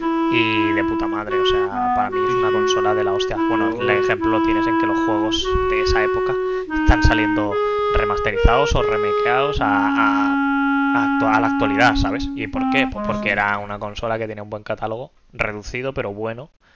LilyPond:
\new Staff \with { instrumentName = "clarinet" } { \time 4/4 \tempo 4 = 144 e'2. fis'4 | b4 fis'2. | e'4 fis'4 e'2~ | e'4 fis'2. |
dis'2 gis'2 | ais'4 gis'2 cis'4~ | cis'1~ | cis'2 c'4 gis4 | }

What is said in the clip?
Y de puta madre, o sea, para mí es Sí, una sí. consola de la hostia. Bueno, el ejemplo lo tienes en que los juegos de esa época están saliendo remasterizados o remakeados a, a, a la actualidad, ¿sabes? ¿Y por qué? Pues porque sí. era una consola que tenía un buen catálogo, reducido, pero bueno,